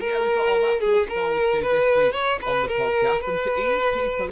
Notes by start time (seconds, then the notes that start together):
0.00 A#4
0.80 G#4
1.09 A#4
1.62 B4
2.12 C#5
2.41 B4
2.67 A#4
3.21 B4